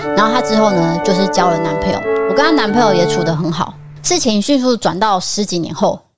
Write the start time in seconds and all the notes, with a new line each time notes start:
0.00 D4 A4 D5 F#5
0.35 C#4
0.67 B3 D4
1.00 A3 C#5
1.34 G3 B4 E5
2.01 A3 C#4 A4
2.67 D3 A3 F#5